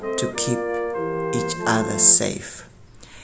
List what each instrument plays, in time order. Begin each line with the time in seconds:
0.00 tuba A3, trombone C4, horn C5, trumpet D#5
0.31 trombone A#3, tuba A#3, horn F4, trumpet D5
0.93 tuba E3, horn G4, trumpet C5
1.56 tuba F3, trombone A3, horn F4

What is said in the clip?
to keep each other safe.